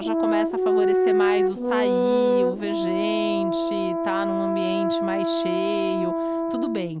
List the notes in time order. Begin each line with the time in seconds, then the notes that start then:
0.00 E4
0.50 F#4
1.54 B3
2.58 E4